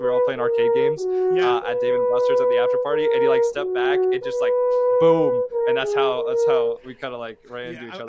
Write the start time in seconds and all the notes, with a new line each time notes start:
0.00 B4
0.36 A#4
0.96 F#4
1.62 B4
2.88 A#4
3.56 F#4
4.21 B4
5.51 A#4
5.82 G#4
6.15 A#4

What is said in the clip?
We were all playing arcade games. Yeah. Uh, at Dave & Buster's at the after party, and he like stepped back. and just like boom, and that's how that's how we kind of like ran yeah, into each I'm,